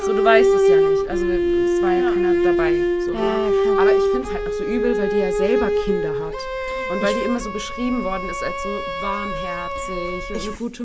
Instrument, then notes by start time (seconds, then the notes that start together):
viola
0.00 G4
1.10 F4
3.16 G4
4.23 G#4
6.33 C5
7.39 C#5